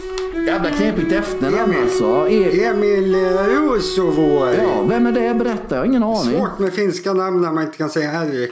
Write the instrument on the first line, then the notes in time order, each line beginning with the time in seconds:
viola
0.00 F#4
0.33 E4
0.63 D4
0.97 E4
1.25 F#4
3.10 G4
3.77 F#4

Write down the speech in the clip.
jävla knepigt efternamn Emil. alltså. E- Emil eh, Ruusuvuori. ja, vem är det? Berätta, jag har ingen aning. Svårt med finska namn när man inte kan säga R riktigt.